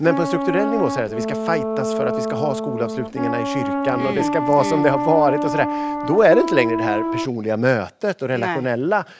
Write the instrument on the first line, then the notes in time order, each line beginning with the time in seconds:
saxophone
0.00 C#4
1.03 A3
3.11 C#4
4.14 D4
6.24 E4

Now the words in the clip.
men på en strukturell nivå så är det att vi ska fightas för att vi ska ha skolavslutningarna i kyrkan och Mm. det ska vara som det har varit. och så där. Då är det inte längre det här personliga mötet och relationella